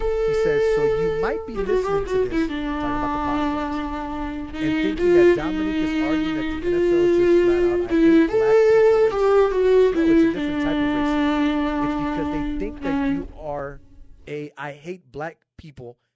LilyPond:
\new Staff \with { instrumentName = "viola" } { \time 4/4 \tempo 4 = 145 a'2.~ a'8. g'16 | fis'8 g'8 fis'8 e'8 d'2~ | d'2. dis'4 | f'4 dis'2. |
f'2. e'4 | a'2 g'4 fis'4 | e'4 d'2.~ | d'2. cis'4 | }